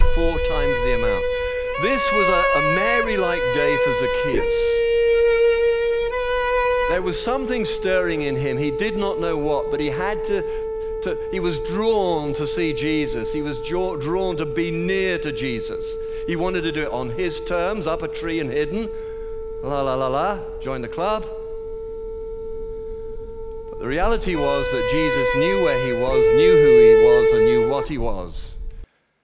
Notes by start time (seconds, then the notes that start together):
0.00 B4
1.74 C#5
3.04 B4
4.37 A#4
6.10 B4
6.98 A4
24.34 B4
26.10 A4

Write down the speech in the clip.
four times the amount. This was a, a Mary like day for Zacchaeus. There was something stirring in him. He did not know what, but he had to, to he was drawn to see Jesus. He was drawn to be near to Jesus. He wanted to do it on his terms, up a tree and hidden, La la la la, join the club. But the reality was that Jesus knew where he was, knew who he was, and knew what he was,